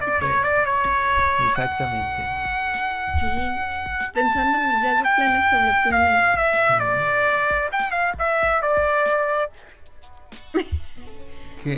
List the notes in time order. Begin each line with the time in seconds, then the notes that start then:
0.00 D5
0.21 C#5
0.43 D5
0.65 C#5
1.54 F#5
4.14 A5
5.03 G5
5.92 F5
6.36 E5
6.79 D5
7.72 G5
7.91 F5
8.18 E5
8.62 D5